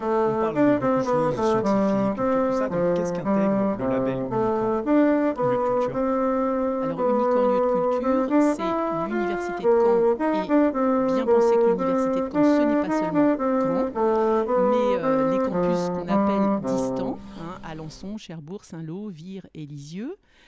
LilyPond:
\new Staff \with { instrumentName = "bassoon" } { \time 4/4 \tempo 4 = 112 a4 d'8 c'8 b8 a8 g4 | c'4 f4 g4 c4 | a4 d'4 b4 c'4~ | c'4 b2 c'8 d'8 |
e'4 f'4 ais4 dis'8 d'8 | c'4 ais4 c'4 d'4 | dis'8 d'8 c'4 a4 b4 | c'4 f4 g4 c4 | }